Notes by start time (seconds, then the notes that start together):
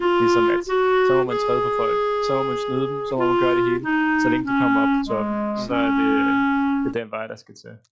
0.00 F4
0.66 F#4
1.26 G#4
3.17 F4
3.81 D#4
4.43 C#4
5.04 G#3
5.68 C#4